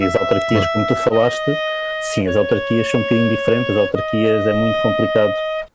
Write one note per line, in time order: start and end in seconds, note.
0.00 1.10 E5
1.10 2.23 D#5
2.25 3.93 C#5
3.93 5.63 D#5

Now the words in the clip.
E as autarquias, claro. como tu falaste, sim, as autarquias são um bocadinho diferentes, as autarquias é muito complicado